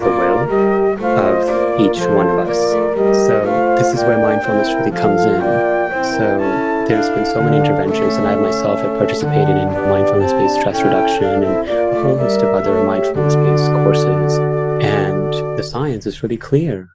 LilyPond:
<<
  \new Staff \with { instrumentName = "flute" } { \time 4/4 \tempo 4 = 122 d''4 dis''4 f''8 dis''8 d''4 | c''4 d''4 dis''4 f''4 | g''2 f''4 g''4~ | g''4 a''4 f''2 |
e''2~ e''8. fis''4 d''16~ | d''8. a''4 g''4 f''8 e''8 d''16~ | d''8. e''2 d''4~ d''16~ | d''1 | }
  \new Staff \with { instrumentName = "horn" } { \time 4/4 ais'2 c''4. ais'8 | a'4 ais'2 c''4 | d''4 c''8 ais'8 a'4 d''4 | c''8 ais'8 a'2.~ |
a'2.~ a'8. g'16~ | g'4.~ g'16 a'2 d''16~ | d''4.~ d''16 cis''4 a'4~ a'16~ | a'1 | }
  \new Staff \with { instrumentName = "horn" } { \time 4/4 f'4 g'4 f'2~ | f'2 g'4 f'4~ | f'8 dis'16 d'16 e'4 f'2 | e'2. d'4 |
cis'2~ cis'8. d'4~ d'16~ | d'8. c'8 d'8 e'4 d'8 e'8 f'16~ | f'8. ais'4 a'8 g'8 fis'4~ fis'16~ | fis'1 | }
  \new Staff \with { instrumentName = "double bass" } { \time 4/4 ais4 g4 a4 ais4 | f4 ais8 a8 g4 a4 | ais4 c'4 f4 ais4 | c'4 cis'4 d'4 d4 |
a2~ a8. d4 b16~ | b8. c'4 cis'4 d'8 c'8 ais16~ | ais16 a8 g4 a4 d4~ d16~ | d1 | }
>>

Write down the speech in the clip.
the will of each one of us. So, this is where mindfulness really comes in. So there's been so many interventions, and I myself have participated in mindfulness based stress reduction and a whole host of other mindfulness based courses. And the science is really clear.